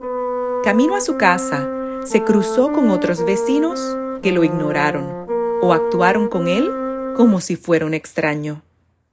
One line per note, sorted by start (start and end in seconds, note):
0.00 1.05 B3
1.06 2.09 C4
2.09 2.62 A3
2.63 3.15 D4
3.15 3.67 A#3
3.67 4.20 C4
4.22 5.26 F3
5.26 6.31 A#3
6.31 7.36 C4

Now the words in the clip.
Camino a su casa, se cruzó con otros vecinos que lo ignoraron o actuaron con él como si fuera un extraño.